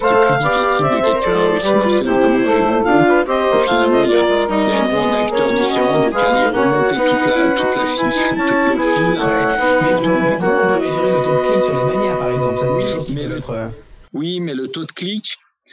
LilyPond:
<<
  \new Staff \with { instrumentName = "clarinet" } { \time 4/4 \tempo 4 = 147 f''2 e''4 d''4~ | d''4 c''2 f''4 | dis''4 f''8 dis''8 d''4 dis''4~ | dis''4 cis''4 dis''4 f''4 |
fis''2.~ fis''8 gis''8~ | gis''8 a''4 gis''4 fis''4.~ | fis''8 gis''4 fis''4 dis''4.~ | dis''1 | }
  \new Staff \with { instrumentName = "saxophone" } { \time 4/4 c''4 d''4. c''4. | b'4 g'4 a'4. b'8 | c''2 ais'2 | gis'4. fis'4. b'4 |
cis''4 b'2.~ | b'8 cis''4 gis'4 cis''4 b'8~ | b'4. cis''4 b'4.~ | b'1 | }
  \new Staff \with { instrumentName = "viola" } { \time 4/4 a'4 g'4. a'16 ais'16 a'4 | g'8 f'8 e'2 f'4 | g'4 f'2 dis'8 cis'8 | b4 cis'2 gis'8 dis'8 |
cis'8 fis'8 dis'4 e'8 fis'8 dis'8 e'8~ | e'2.~ e'8 dis'8~ | dis'8 e'4 fis'2~ fis'8~ | fis'1 | }
  \new Staff \with { instrumentName = "bassoon" } { \time 4/4 a4 b4 c'4 f4 | g4 c4 a4 d'4 | c'8 ais8 a4 ais8 gis8 g4 | gis4 ais4 b8 ais8 gis4 |
ais4 b4 cis'8 dis'8 b8 e'8 | dis'8 cis'4 b4 a4 b8~ | b8 e4 ais4 b4.~ | b1 | }
>>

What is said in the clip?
C'est plus difficile de calculer un ROI financier, notamment dans les grands groupes où finalement il y a il y a énormément d'acteurs différents, donc aller remonter toute la toute la file, tout le fil. Ouais, mais vous, on peut mesurer le taux de clic sur les bannières, par exemple. Ça, c'est des choses qui peuvent être. Euh, oui, mais le taux de clic,